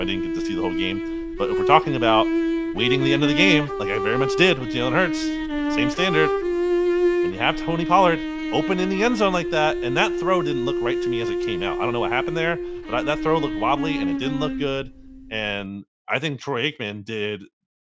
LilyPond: \new Staff \with { instrumentName = "viola" } { \time 4/4 \tempo 4 = 131 e'2. fis'4 | e'2 fis'8 e'8 d'4 | g'2 dis'2 | d'4 g'4 f'2 |
dis'1~ | dis'8 f'2.~ f'8~ | f'1 | dis'2 cis'4 c'4 | }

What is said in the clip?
I didn't get to see the whole game, but if we're talking about waiting the end of the game, like I very much did with Jalen Hurts, same standard. When you have Tony Pollard open in the end zone like that, and that throw didn't look right to me as it came out. I don't know what happened there, but I, that throw looked wobbly and it didn't look good. And I think Troy Aikman did